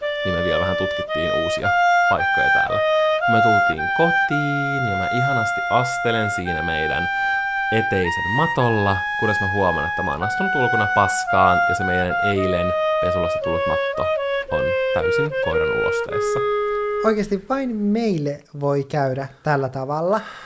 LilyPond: \new Staff \with { instrumentName = "clarinet" } { \time 4/4 \tempo 4 = 112 d''2 dis''4 f''4 | g''4 dis''4 f''4 g''4 | f''1 | g''2. ais''4 |
gis''2. fis''4~ | fis''4 f''4 fis''8 f''8 dis''4~ | dis''4 cis''4 dis''8 cis''8 c''4 | ais'8 c''16 cis''16 ais'4 gis'2 | }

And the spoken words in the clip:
Niin me vielä vähän tutkittiin uusia paikkoja täällä. Ja me tultiin kotiin, ja mä ihanasti astelen siinä meidän eteisen matolla, kunnes mä huomaan, että mä oon astunut ulkona paskaan, ja se meidän eilen pesulasta tullut matto on täysin koiran ulosteessa. Oikeasti vain meille voi käydä tällä tavalla.